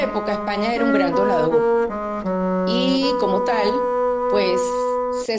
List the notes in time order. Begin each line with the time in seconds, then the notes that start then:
0.00 G#3
0.74 C#4
1.10 B3
1.50 A#3
1.89 G#3
2.23 F#3
3.00 B3